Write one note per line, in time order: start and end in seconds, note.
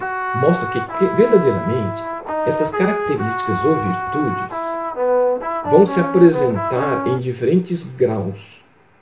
0.00 0.89 F#4
0.89 2.24 E4
2.27 2.72 D#4
2.72 3.17 G#4
3.18 4.51 F#4
4.51 4.95 E4
4.95 5.40 B3
5.41 5.64 E4
5.64 5.86 D4
5.86 6.31 C#4
6.31 6.54 B3
6.54 6.75 E4
6.75 7.20 C#4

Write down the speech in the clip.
mostra que, que verdadeiramente essas características ou virtudes vão se apresentar em diferentes graus